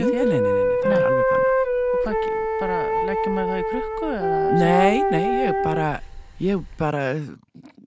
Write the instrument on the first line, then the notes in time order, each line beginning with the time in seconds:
flute
0.00 B4
0.83 C5
1.64 B4
2.09 A4
4.18 G4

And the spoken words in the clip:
þér? Nei, nei, nei, nei, það nei. er alveg banna. Og hvað, bara leggjum maður það í krukku eða? Nei, nei, ég bara, ég bara